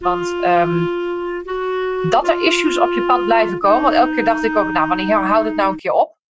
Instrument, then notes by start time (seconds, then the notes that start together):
clarinet
0.01 F4
1.45 F#4
2.21 F4
3.62 D#4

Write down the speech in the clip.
Want um, dat er issues op je pad blijven komen. Want elke keer dacht ik ook, nou wanneer houdt het nou een keer op?